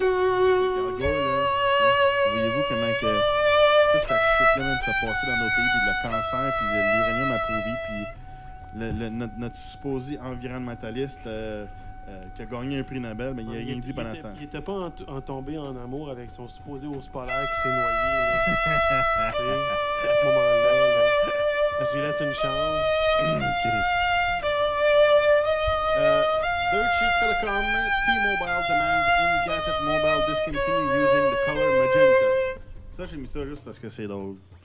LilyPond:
\new Staff \with { instrumentName = "violin" } { \time 4/4 \tempo 4 = 59 fis'4 cis''2 d''4 | e''8 fis''16 g''16 fis''4 e''2 | fis''1~ | fis''1~ |
fis''4 e''2 d''4~ | d''2 dis''4 f''4 | d''4 dis''4 f''4 g''4 | f''4 dis''4 cis''4 c''4 | }